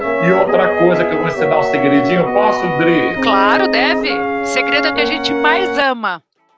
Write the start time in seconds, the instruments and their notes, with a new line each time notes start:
0.00 tuba A#3, trombone C#4, horn C#5, trumpet E5
0.45 tuba B3, trombone G#4, trumpet D#5, horn D#5
0.93 trumpet E5
1.15 horn B4
1.34 tuba A#3, trombone F#4, horn C#5
2.24 tuba B3, horn B4, trumpet D#5
3.14 tuba C4, trombone D#4, horn G#4
4.04 tuba C#4, trombone C#4, trumpet F5
4.94 tuba A#3, horn A#4, trumpet F#5